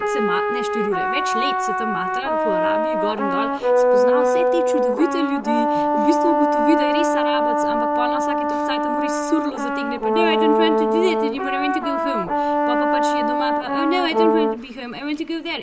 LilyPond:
\new Staff \with { instrumentName = "trombone" } { \time 4/4 \tempo 4 = 132 gis'2 fis'2~ | fis'4 dis'2 cis'4 | b2. cis'4 | d'1~ |
d'1~ | d'4 cis'4 a2~ | a4 fis'4 e'4 d'4~ | d'2 cis'4 a4 | }